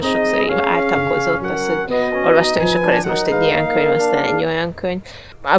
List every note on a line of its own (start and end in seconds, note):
0.00 0.47 C4
0.00 0.47 D#4
0.00 1.41 G#4
0.00 0.49 D#5
0.47 0.94 C#4
0.47 1.87 C#4
0.47 1.42 F5
0.96 1.40 C#3
1.40 1.87 F#3
1.40 1.88 A#4
1.40 1.90 F#5
1.87 2.57 B3
1.87 2.11 B3
1.87 2.57 F#4
1.87 2.59 D#5
2.13 2.34 C#4
2.34 2.81 D#4
2.57 3.04 F3
2.57 3.04 B4
2.57 3.03 G#5
2.82 3.06 D4
3.03 3.27 F#3
3.03 3.97 D#4
3.03 3.28 A#4
3.03 3.27 F#5
3.27 3.51 G#3
3.27 3.52 B4
3.27 4.48 F5
3.52 4.46 A#3
3.52 4.22 A#4
3.97 4.44 D4
4.23 4.46 G#4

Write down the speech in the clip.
sokszor így váltakozott az, hogy olvastam, és akkor ez most egy ilyen könyv, aztán egy olyan könyv. A